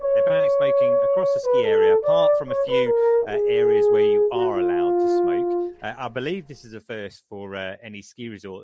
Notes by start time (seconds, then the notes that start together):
0.00 C#5
1.43 B4
1.63 A4
2.03 D5
2.47 C#5
2.68 B4
2.86 A#4
3.30 G#4
4.32 F#4
4.51 F4